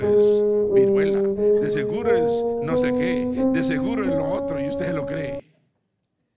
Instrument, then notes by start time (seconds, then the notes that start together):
tuba
0.00 G#3
0.70 G3
1.36 G#3
2.03 A#3
2.69 B3
3.36 C4
4.05 C#4